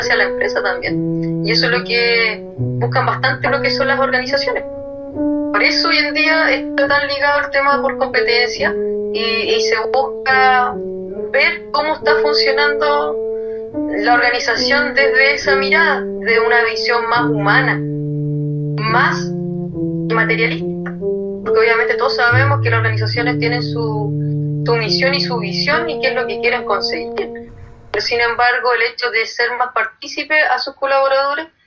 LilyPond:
\new Staff \with { instrumentName = "tuba" } { \time 4/4 \tempo 4 = 70 b4 e4 fis4 b,4 | b4 cis'4 d'2 | cis'4 b8 a8 gis4 a4 | gis8 fis8 gis4 a2 |
d'8 cis'8 b8 a8 g4 a4 | d2 f4 e4 | f8 g8 a4 a,4 d4~ | d4 f4 ais2 | }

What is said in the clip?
hacia la empresa también. Y eso es lo que buscan bastante lo que son las organizaciones. Por eso hoy en día está tan ligado el tema por competencia y, se busca ver cómo está funcionando la organización desde esa mirada, de una visión más humana, más materialista. Porque obviamente todos sabemos que las organizaciones tienen su, su misión y su visión y qué es lo que quieren conseguir. Pero sin embargo, el hecho de ser más partícipe a sus colaboradores